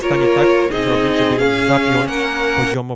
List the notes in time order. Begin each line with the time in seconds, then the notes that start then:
0.00 A#3 F4 A#4 C#5
0.70 C4 D#4 G#4 D#5
1.37 C#4 F5
2.05 A#3 A#4 F#5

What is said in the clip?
stanie tak zrobić, żeby ją zapiąć poziomo